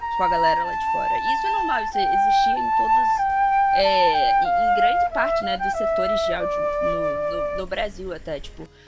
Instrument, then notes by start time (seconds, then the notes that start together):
flute
0.00 A#5
0.63 A5
1.92 G5
2.55 A5
3.17 G5
3.83 A5
4.13 G5
4.45 F5
5.11 E5
5.41 F5
5.59 G5
5.73 E5
6.38 D5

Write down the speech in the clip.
com a galera lá de fora. E isso é normal, isso existia em todos. É, em em grande parte né, dos setores de áudio no, no, no Brasil até. Tipo,